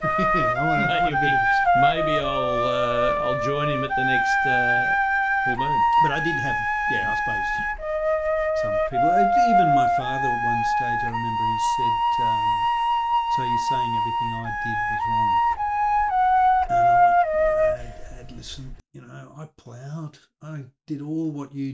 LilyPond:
\new Staff \with { instrumentName = "flute" } { \time 4/4 \tempo 4 = 108 dis''4 f''4 g''4 f''8 dis''8 | d''2. g''4~ | g''2 ais''4 gis''4~ | gis''2 dis''2 |
f''2 gis''2 | ais''1~ | ais''2 gis''4 ais''4 | gis''4 fis''4 f''4 dis''4 | }